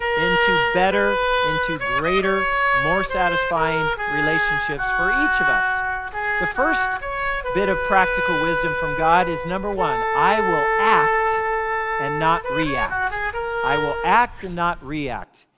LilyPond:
\new Staff \with { instrumentName = "oboe" } { \time 4/4 \tempo 4 = 135 ais'2 b'2 | cis''8 dis''8 cis''2 c''4 | ais'4 gis'4.~ gis'16 fis'4~ fis'16~ | fis'4.~ fis'16 gis'4 fis'4 cis''16~ |
cis''8. b'2.~ b'16~ | b'2 a'2~ | a'1 | b'8 cis''8 fis'8 gis'8 ais'2 | }